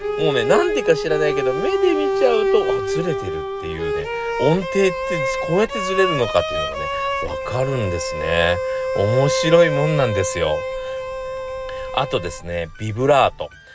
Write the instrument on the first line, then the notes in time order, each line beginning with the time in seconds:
violin
0.00 G#4
1.07 G4
3.77 G#4
4.03 A#4
4.60 C5
5.69 C#5
6.21 D#5
6.73 C#5
7.29 C5